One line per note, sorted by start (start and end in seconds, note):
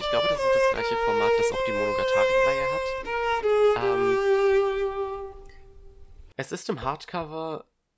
0.00 0.37 D5
0.37 0.75 C5
0.76 1.52 A#4
1.52 3.03 C5
3.05 3.42 A#4
3.42 3.80 G#4
3.80 5.32 G4